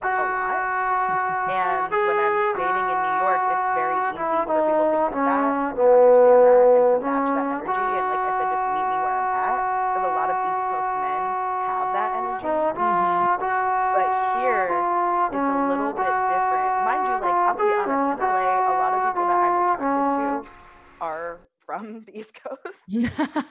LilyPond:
\new Staff \with { instrumentName = "trombone" } { \time 4/4 \tempo 4 = 94 fis'2. gis'4 | fis'2~ fis'8 e'8 dis'4 | cis'4 b2 cis'4 | fis'1~ |
fis'2.~ fis'8 dis'8 | f'4 fis'2 f'4 | cis'4 fis'2 f'8 gis'8 | cis'8 fis'4. f'4 cis'4 | }